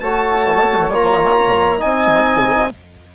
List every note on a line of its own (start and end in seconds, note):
0.00 0.91 A3
0.00 0.91 F#4
0.00 1.78 C#5
0.00 0.90 A5
0.92 1.82 A#3
0.92 1.78 F4
0.92 1.81 A#5
1.78 2.70 C4
1.78 2.68 D#4
1.78 2.68 D#5
1.78 2.70 G#5